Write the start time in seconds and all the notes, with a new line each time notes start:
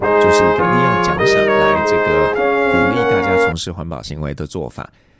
0.00 G#3 D#4 G#4 C5
0.57 F3 F4 C#5
1.16 G3 D#4 A#4 D#5
1.48 C#5
1.75 G#3 G#4 C5
2.34 C#4 F5
2.65 C4
2.93 A#3 A#4 F#5
3.23 F5